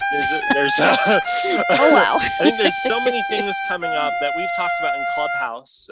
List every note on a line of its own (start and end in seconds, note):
0.00 0.41 G5
0.41 0.81 G#5
0.81 1.23 G5
1.24 2.09 F5
2.09 3.78 G5
3.81 5.47 F5